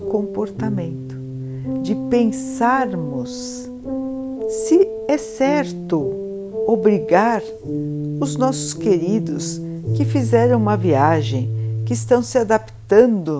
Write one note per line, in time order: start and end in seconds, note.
0.00 0.55 G3
0.57 1.64 C3
1.64 2.73 C4
2.73 3.82 B3
3.84 4.36 C4
4.36 5.44 A3
5.44 5.99 F3
5.99 6.51 G3
6.51 7.60 A3
7.64 8.73 D3
8.74 9.83 E3
9.85 12.03 A2